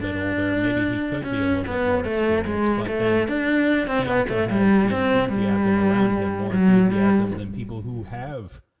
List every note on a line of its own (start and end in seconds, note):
0.00 1.22 D4
1.23 1.64 C#4
1.66 2.04 B3
2.04 2.44 A3
2.45 2.85 G#3
2.87 3.27 A3
3.27 3.87 D4
3.87 4.06 C4
4.06 4.26 B3
4.28 4.49 A3
4.49 4.90 G3
4.90 5.28 C4
5.28 6.50 G3
6.52 6.90 F#3
6.90 7.31 G3